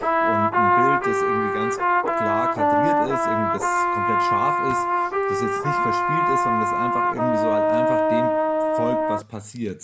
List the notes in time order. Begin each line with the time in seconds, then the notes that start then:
0.01 E4
0.52 F4
1.01 G4
1.78 F4
2.06 E4
2.57 D4
3.09 E4
3.61 F4
5.11 G4
5.63 F4
7.16 D#4